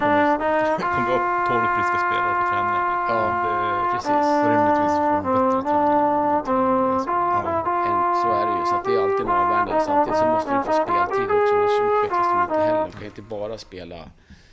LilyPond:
\new Staff \with { instrumentName = "trombone" } { \time 4/4 \tempo 4 = 149 d'4 dis'4 f'2~ | f'1~ | f'2 d'2~ | d'4 c'4 d'2 |
c'4. f'4 e'8 f'4~ | f'2 g'4 f'4 | dis'8 d'8 dis'4 cis'8 dis'8 f'8 g'8 | gis'2 f'4 dis'4 | }